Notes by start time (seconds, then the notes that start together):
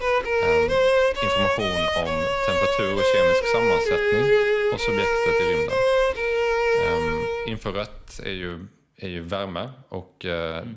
0.00 B4
0.24 A#4
0.68 C5
1.15 C#5
1.59 D#5
2.05 C#5
2.96 C5
3.41 A#4
3.85 G#4
4.77 A#4
5.68 C5
6.14 A#4